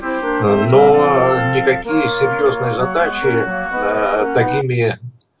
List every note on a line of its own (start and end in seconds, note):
0.00 0.21 C4
0.00 0.22 E4
0.00 0.45 G4
0.00 0.47 C5
0.21 0.44 A#3
0.21 0.45 D4
0.45 0.70 A3
0.45 1.83 C4
0.45 0.68 C5
0.45 0.91 E5
0.68 0.93 G3
0.68 0.91 A#4
0.91 1.83 F3
0.91 1.85 A4
0.91 1.83 F5
1.83 2.75 A#3
1.83 2.99 A#3
1.83 2.78 F4
1.83 3.70 C#5
2.78 2.99 F#3
2.78 4.61 F#4
2.99 3.20 G#3
2.99 3.22 B3
3.20 3.44 A#3
3.20 3.45 C#4
3.45 3.68 F#3
3.45 3.71 A#3
3.70 4.16 B3
3.70 4.17 B3
3.70 4.16 D#5
4.17 4.38 A#3
4.17 4.37 C#4
4.17 4.61 F#5
4.37 4.61 B3
4.37 4.60 D#4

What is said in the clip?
Но никакие серьезные задачи э, такими э,